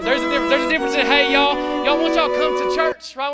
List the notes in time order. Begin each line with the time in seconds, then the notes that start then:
0.00 G#3 E4 B4 E5
0.74 A#3 C#4 F#4 F#5
1.48 B3 D4 D5
1.87 E4
2.21 F#4 B4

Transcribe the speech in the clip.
There's a difference. There's a difference in, hey, y'all, y'all want y'all come to church, right?